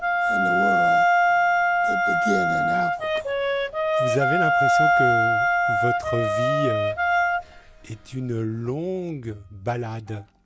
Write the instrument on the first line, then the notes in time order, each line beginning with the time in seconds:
clarinet
0.00 F5
2.99 D#5
3.24 C#5
3.72 D#5
4.18 F5
6.02 D#5
6.95 F5